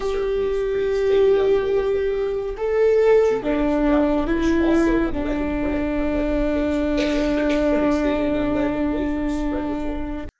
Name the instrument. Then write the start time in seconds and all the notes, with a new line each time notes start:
viola
0.00 G4
2.57 A4
3.42 D4
4.26 E4
5.12 D4